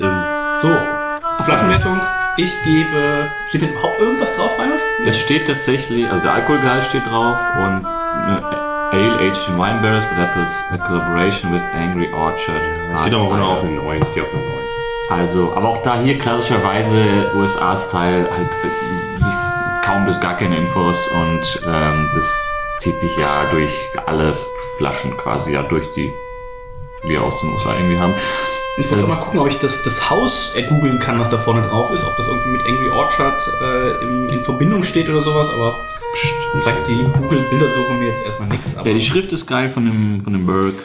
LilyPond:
\new Staff \with { instrumentName = "oboe" } { \time 4/4 \tempo 4 = 50 d'4 e'8 fis'8 gis'4 a'4~ | a'4 g'4 f'8 e'8 d'4 | g'4 f'8 g'8 a'4 ais'4~ | ais'4. a'8 ais'4 a'4 |
f'4 c''4 d''4 c''4 | b'2~ b'8 c''4.~ | c''8 d''4 e''8 d''2~ | d''4 dis''4 ais'4 c''4 | }